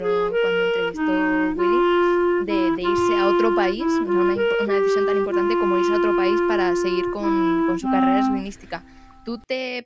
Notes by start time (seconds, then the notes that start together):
0.00 G#4
0.30 A#4
0.93 D#4
1.55 F4
2.45 E4
2.82 F4
3.76 E4
4.05 F4
4.36 A#4
4.66 G4
5.29 F4
7.19 E4
7.80 C4